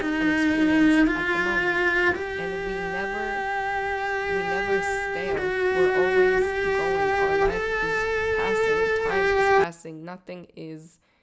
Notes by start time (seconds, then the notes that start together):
0.00 D#4
1.07 F4
2.14 G4
5.38 F#4
6.41 G4
7.49 A4
9.10 G4